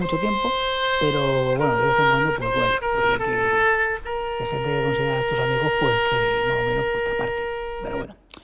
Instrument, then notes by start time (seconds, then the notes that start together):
oboe
0.00 C5
1.59 A#4
2.40 C5
2.81 A#4
3.18 A4
4.04 A#4